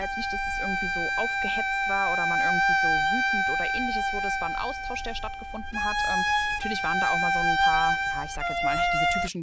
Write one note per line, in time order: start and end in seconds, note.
0.00 5.72 G5
5.72 6.60 G#5
6.60 8.37 G5
8.39 9.28 F5